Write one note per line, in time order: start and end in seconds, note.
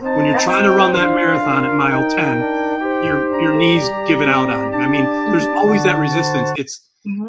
0.00 0.94 C4
0.00 0.93 D#4
0.00 1.41 C5
0.00 0.48 A5
0.48 0.94 G5
0.93 1.90 D4
0.93 1.86 F4
0.93 1.88 F5
1.42 2.81 A#4
1.89 2.37 D#4
1.89 3.30 D#4
1.89 3.29 G5
2.38 2.80 D4
2.80 5.61 G4
2.80 3.74 C5
3.30 3.52 D4
3.30 4.71 A#5
3.52 3.75 A3
3.74 4.24 G3
3.74 6.09 D5
4.24 4.71 C4
4.71 5.63 D4
4.71 6.56 A5
5.63 6.56 D3
5.63 6.56 F#4
6.11 6.56 C5